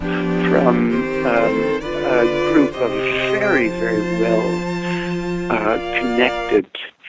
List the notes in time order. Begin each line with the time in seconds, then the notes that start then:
0.00 F3 B3 D4 G4
0.89 D#3 C4 G4 C5
1.37 A4
1.80 D3 F4 B4 D5
2.70 C3 G4 C5 D#5
3.41 G5
3.63 F3 F4 A5
5.68 A#3 D5 F5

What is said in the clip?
from um, a group of very, very well uh, connected